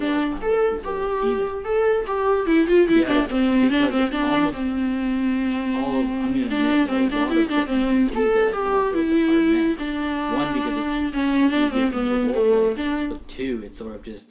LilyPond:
\new Staff \with { instrumentName = "viola" } { \time 4/4 \tempo 4 = 146 d'4 a'4 g'2 | a'4 g'4 e'8 f'8 e'8 d'8 | c'4 d'8 c'8 d'4 c'4~ | c'2.~ c'8. d'16~ |
d'8. c'8 d'8 e'8 d'8 c'4 a'16~ | a'8. g'4 e'2 d'16~ | d'2. cis'4 | d'8 c'8 b4 a4 d'4 | }